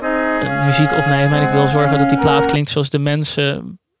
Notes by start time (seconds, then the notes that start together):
0.00 C4 D#4 G#4 D#5
0.43 C#4 F5
1.28 G#3 C4 F#5
1.72 C#4 F5
2.15 A#3 A#4 F#5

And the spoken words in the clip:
uh, muziek opnemen en ik wil zorgen dat die plaat klinkt zoals de mensen